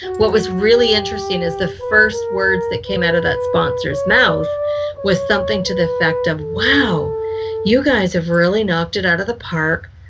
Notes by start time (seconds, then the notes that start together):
0.02 F#4
0.70 G4
1.79 B4
2.10 A#4
2.84 B4
3.89 C#5
4.24 D5
4.95 C#5
5.64 B4
6.37 A4